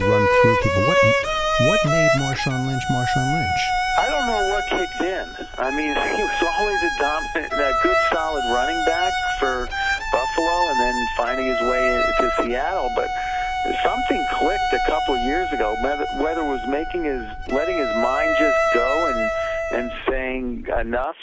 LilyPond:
\new Staff \with { instrumentName = "violin" } { \time 4/4 \tempo 4 = 96 b'4 cis''4 dis''4 e''8 fis''16 gis''16 | fis''1~ | fis''4 gis''2. | e''4 fis''2~ fis''8 g''8 |
a''2 e''2 | fis''1~ | fis''1 | e''1 | }